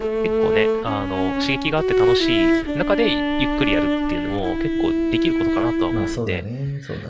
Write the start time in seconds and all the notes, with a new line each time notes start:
0.00 A3
0.85 C#4
1.78 F#4
2.19 E4
2.65 D4
4.42 E4